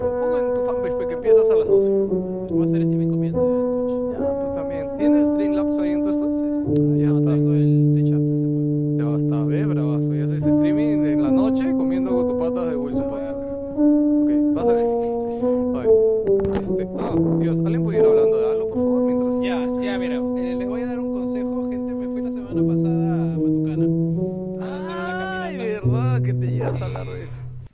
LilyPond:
\new Staff \with { instrumentName = "tuba" } { \time 4/4 \tempo 4 = 72 b4. a8 g8 fis8 e4 | b4 cis'4 d'2 | d1~ | d8 d'4 c'4 b4 cis'8~ |
cis'8 d'4 ais4 b8 a8 g8 | fis8 e4 a4 b4.~ | b2. e4 | dis8 e8 fis2 b,4 | }